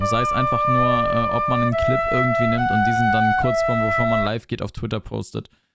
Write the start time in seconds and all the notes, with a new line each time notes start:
0.00 D5
1.71 E5
2.57 F#5
3.42 E5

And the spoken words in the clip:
Sei es einfach nur, äh, ob man einen Clip irgendwie nimmt und diesen dann kurz vor, bevor man live geht, auf Twitter postet